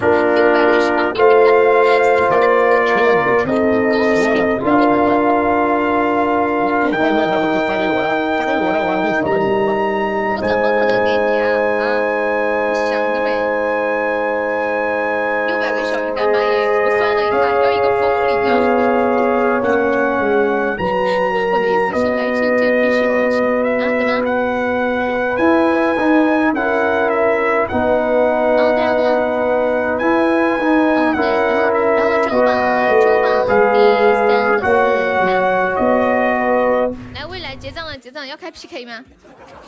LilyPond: <<
  \new Staff \with { instrumentName = "trumpet" } { \time 4/4 \tempo 4 = 52 ais'4 f''4 d''4 dis''4 | f''2 g''2 | ais''4 gis''2.~ | gis''2 dis''4 f''4~ |
f''4 fis''4 ais''4 dis''4~ | dis''8 e''8 fis''4 gis''4 fis''8 e''8 | fis''2 gis''4 fis''8 e''8 | dis''4 f''4 fis''4 dis''4 | }
  \new Staff \with { instrumentName = "horn" } { \time 4/4 f'4 c''4. ais'8 a'4 | ais'1~ | ais'4 c''2.~ | c''2. cis''4~ |
cis''2 b'8 ais'8 b'4~ | b'2. ais'4 | b'2. ais'4 | b'2 cis''4. b'8 | }
  \new Staff \with { instrumentName = "trombone" } { \time 4/4 d'4 f'2 dis'4 | f'2 dis'2~ | dis'1~ | dis'2 gis'2~ |
gis'4 cis'4 fis'2~ | fis'2 e'8 dis'8 e'4 | dis'2 e'8 dis'8 e'4 | fis'4 gis'4 fis'2 | }
  \new Staff \with { instrumentName = "tuba" } { \time 4/4 ais4 a4 ais4 c'4 | d'2 dis'2 | g4 gis2.~ | gis2. cis'4 |
b4 ais8 gis8 fis4 b4~ | b2 e'8 dis'8 cis'4 | b2 e'8 dis'8 cis'4 | b8 a8 gis4 ais8 fis8 b4 | }
>>